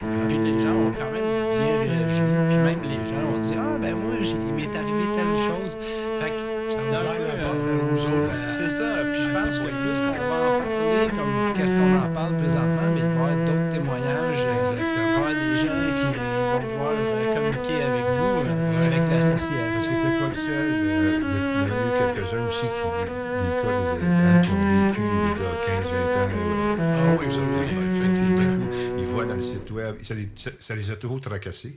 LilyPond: \new Staff \with { instrumentName = "cello" } { \time 4/4 \tempo 4 = 65 a,4 a4 e4 a,4~ | a,4 gis4 a2 | d4 d'4. cis'8 b8 a8 | gis8 fis8 e2 b4 |
e'8 dis'8 cis'8 b8 a4 b4 | e4 e'4 dis'4 cis'8 b8 | ais4 b4 f8 g8 gis8 ais8 | b8 gis8 e8 cis8 fis4 b,4 | }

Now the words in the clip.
Hein? Puis les gens ont quand même bien réagi. Puis même les gens ont dit Ah, ben moi, il m'est arrivé telle chose. Fait que Ça a d'un ouvert peu, la euh, porte euh, aux autres C'est ça. Puis je pense que plus euh, qu'on va en parler, comme qu'est-ce qu'on en parle présentement, mais il va y avoir d'autres témoignages. euh, Exactement. Il va y avoir des gens qui vont vouloir euh, communiquer avec vous, euh, avec l'association. Parce que c'était pas le seul. euh, Il y en a eu quelques-uns aussi qui, des cas des, euh, hein, qui ont vécu là, 15-20 ans. euh, Ah oui, oui, oui, effectivement. Coup, ils voient dans le site web, ça les, ça les a trop tracassés.